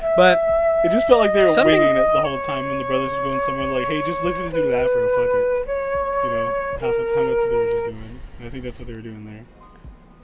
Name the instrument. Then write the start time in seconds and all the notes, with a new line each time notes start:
flute
0.00 E5
1.11 D#5
2.23 C#5
4.52 B4
5.66 C#5
6.80 A#4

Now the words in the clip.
But it just felt like they were Something- winging it the whole time when the brothers were going somewhere like, hey, just look for this dude with afro. Fuck it. You know, half the time that's what they were just doing. And I think that's what they were doing there.